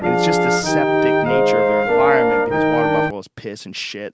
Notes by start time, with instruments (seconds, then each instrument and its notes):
0.00 tuba F3, trombone D4, horn G#4, trumpet F5
0.62 tuba D#3, trombone D#4, horn G4, trumpet G5
1.25 tuba G#3, horn C5, trumpet F5
1.87 tuba A#3, trombone D4, horn A#4
2.49 tuba D#3, trombone D#4, trumpet G5
2.79 trombone D4